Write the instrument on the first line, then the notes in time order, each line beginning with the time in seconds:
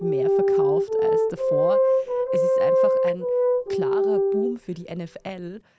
horn
0.00 G4
0.87 A4
1.37 C5
2.06 B4
2.26 C5
3.19 B4
3.66 G4